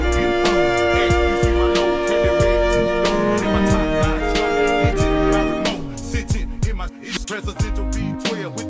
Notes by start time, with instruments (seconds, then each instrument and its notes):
0.00 cello A#3, viola F4, violin D5 F5
1.53 violin A#4 D5
3.04 cello G#3
3.42 cello G3, viola D#4, violin D#5
3.79 cello D#3
4.18 cello A#3, violin G#4 F5
4.54 viola D4
4.90 cello D#3, viola D#4, violin G4 D#5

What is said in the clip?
get froze. Hey, you see my low, candy red, two dope. Then my top nine slow, hitting my remote, sitting in my it's presidential B12 with